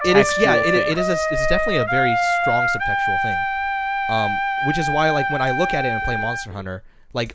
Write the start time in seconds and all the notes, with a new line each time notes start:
0.00 D5
0.96 D#5
1.87 F5
2.79 G5